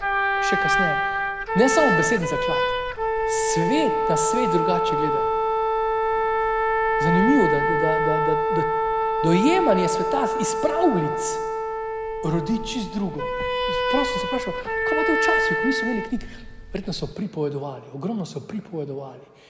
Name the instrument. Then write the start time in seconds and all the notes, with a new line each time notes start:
oboe
0.00 G4
1.47 A4
2.21 B4
2.97 A4
13.17 B4
14.65 A4